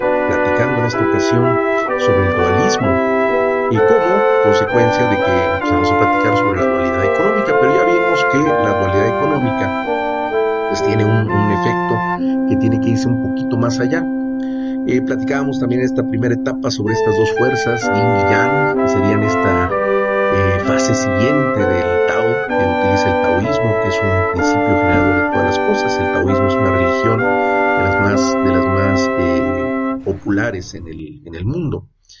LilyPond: <<
  \new Staff \with { instrumentName = "trumpet" } { \time 4/4 \tempo 4 = 64 b'4. e''8 d''4 e''4 | fis''4 g''4 f''4 e''4 | f''4 g''2. | a''4 g''2.~ |
g''2 a''8 g''8 f''4 | e''4 d''4 e''4 fis''4 | g''4 e''4 f''4 g''4 | e''4 f''4 e''2 | }
  \new Staff \with { instrumentName = "horn" } { \time 4/4 fis'4 g'4 b'8 a'8 g'4 | c''4 b'4 a'8 b'8 c''4~ | c''4 d''4 c''2~ | c''1~ |
c''2. g'4~ | g'8 a'8 b'4 c''2 | b'4 a'2 g'4~ | g'1 | }
  \new Staff \with { instrumentName = "trombone" } { \time 4/4 d'4 e'4 g'8 fis'8 e'4 | a'4 d'8 e'8 f'4 g'4 | f'2 e'8 d'8 e'4 | f'4 e'2.~ |
e'2. d'4 | e'8 f'8 g'2 a'4 | d'4 e'4 d'2 | c'4 d'4 c'2 | }
  \new Staff \with { instrumentName = "tuba" } { \time 4/4 b4 e'4 b4 c'8 b8 | a4 b8 cis'8 d'4 c'8 ais8 | a4 ais8 g8 c'8 ais8 a8 g8 | f4 c'2.~ |
c'2 a4 b4 | c'4 g4 c'4 b16 a8. | b4 cis'4 d'4 b4 | c'4 b4 c'2 | }
>>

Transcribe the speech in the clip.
platicando en esta ocasión sobre el dualismo y como consecuencia de que empezamos a platicar sobre la dualidad económica, pero ya vimos que la dualidad económica pues tiene un, efecto que tiene que irse un poquito más allá. Eh, platicábamos también en esta primera etapa sobre estas dos fuerzas, yin y yang, que serían esta eh, fase siguiente del Tao, que utiliza el taoísmo, que es un principio generador de todas las cosas. El taoísmo es una religión de las más, de las más eh, populares en el, en el mundo.